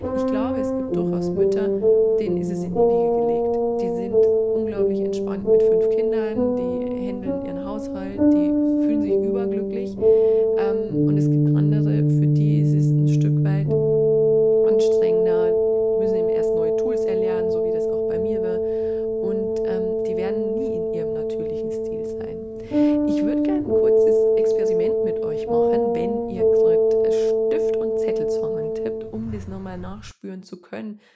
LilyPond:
\new Staff \with { instrumentName = "tuba" } { \time 4/4 \tempo 4 = 66 c'4 f8 g8 a8 f8 ais4~ | ais8 a8. g8. a4 b4 | cis'4 d'4 g4 a4 | d2. a4~ |
a1~ | a1~ | a4 d'4 a2 | ais4 a2. | }